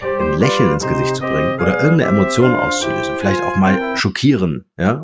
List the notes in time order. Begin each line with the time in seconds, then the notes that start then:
0.00 G3 G4 C5 D5
0.19 C5
0.39 F4 B4 D5
0.79 C3 D#4 G4 C5
1.20 C4 G4 C5 D#5
1.58 B3 G#4 D5 F5
2.02 C4 G4 C5 E5
2.40 D4 F4 F5
2.81 E4 G4 G5
3.20 F4 G#5
3.60 C4 A#4 G5
3.80 E4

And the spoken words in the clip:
ein Lächeln ins Gesicht zu bringen oder irgendeine Emotion auszulösen, vielleicht auch mal schockieren, ja,